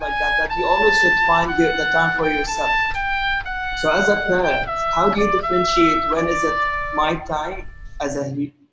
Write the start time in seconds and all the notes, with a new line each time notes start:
0.00 G#5
0.49 A5
1.47 F#5
2.22 G5
2.47 A5
2.94 G5
3.44 F#5
4.42 G5
4.66 E5
5.17 D5
5.42 E5
6.16 D5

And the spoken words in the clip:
like that, that you always should find your, the time for yourself. So, as a parent, how do you differentiate when is it my time as a